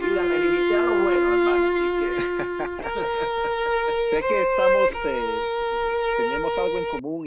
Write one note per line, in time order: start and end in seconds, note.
0.00 2.79 F4
2.82 4.21 A#4
4.21 4.91 C5
4.93 6.99 A#4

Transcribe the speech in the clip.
vida. Me limité a lo bueno, hermano. Así que... sé que estamos, eh, eh, tenemos algo en común